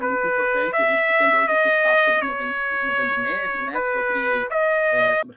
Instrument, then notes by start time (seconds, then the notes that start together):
trumpet
0.00 B4
0.72 E5
1.47 D#5
2.21 C#5
3.73 B4
4.50 D#5